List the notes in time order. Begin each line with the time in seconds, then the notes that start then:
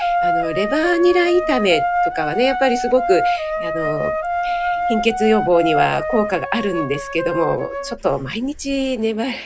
0.00 F5
0.42 D#5
0.85 C#5
1.24 D#5
1.68 F5
2.09 F#5
2.95 F5
3.37 D#5
4.21 F5
5.06 F#5
5.51 F5
5.89 D#5
6.33 C#5
7.17 C5
7.57 C#5